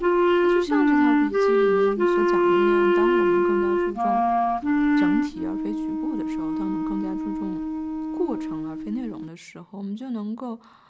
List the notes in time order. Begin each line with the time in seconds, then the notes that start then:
0.00 F4
0.66 D4
1.30 G4
1.96 F4
3.93 A#3
4.62 D4
5.28 D#4